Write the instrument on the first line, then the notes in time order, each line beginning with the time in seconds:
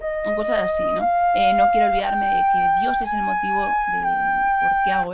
flute
0.00 D#5
0.99 F5
2.02 G5
3.04 G#5
4.03 G5